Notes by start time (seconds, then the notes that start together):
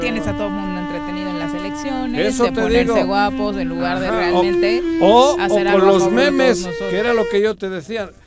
0.00 D4
2.25 C4
4.09 F4
4.83 E4
5.16 F4
6.65 A#4